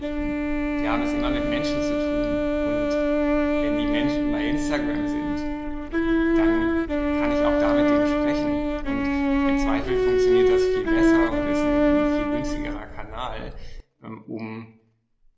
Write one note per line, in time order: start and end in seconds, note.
0.00 5.90 D4
5.92 6.88 E4
6.88 8.84 D4
8.84 9.82 C#4
9.85 10.84 F#4
10.85 11.31 E4
11.31 12.78 D4